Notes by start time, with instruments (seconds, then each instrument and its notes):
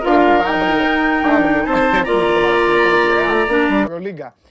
0.00 bassoon D4, clarinet F4, oboe A#4, flute F5
0.41 clarinet D#4, bassoon D#4, flute G5
1.23 bassoon D4
1.65 bassoon C4, oboe C5, flute A5
2.03 bassoon A#3, clarinet F4, oboe D5, flute A#5
3.26 bassoon A3
3.47 bassoon A#3, clarinet D4
3.68 bassoon G3